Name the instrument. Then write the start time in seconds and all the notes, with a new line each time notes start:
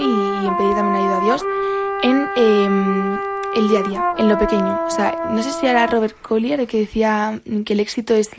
trombone
0.00 G4
0.46 F4
1.39 G4
3.93 F4
4.15 E4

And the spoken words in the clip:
Y, en pedir también ayuda a Dios, en eh, el día a día, en lo pequeño. O sea, no sé si era Robert Collier el que decía que el éxito es